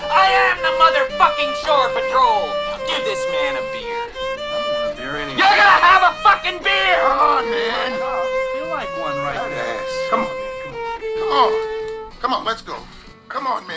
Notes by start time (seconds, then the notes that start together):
0.00 D5
0.26 B4
0.56 C5
1.09 D5
1.65 C5
2.23 D5
2.77 C5
3.81 A#4
4.14 C5
4.37 D5
4.95 D#5
6.62 C#5
6.86 C5
7.18 A#4
7.73 C5
8.79 C#5
9.36 C5
10.72 A#4
11.00 A4